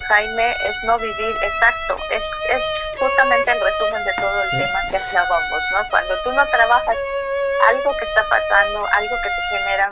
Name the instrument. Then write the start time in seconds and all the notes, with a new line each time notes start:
violin
0.00 F#5
0.98 E5
1.97 D#5
2.96 C#5
3.46 D#5
3.93 F5
4.93 F#5
5.90 D#5
6.91 C#5
7.89 D#5
8.83 F5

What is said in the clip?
Jaime, es no vivir, exacto, es, es justamente el resumen de todo el tema que hablábamos, ¿no? Cuando tú no trabajas algo que está pasando, algo que te genera